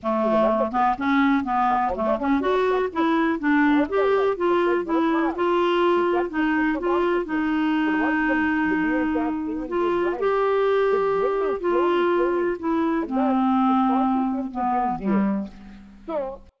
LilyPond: \new Staff \with { instrumentName = "clarinet" } { \time 4/4 \tempo 4 = 124 a4. b8 cis'4 b4 | a8 cis'8 fis'4 e'4 d'4 | g'4 f'4 e'4 f'4~ | f'4 dis'4 f'4 dis'4~ |
dis'1 | f'4 g'2. | f'2 e'4 c'4~ | c'2 b4 g4 | }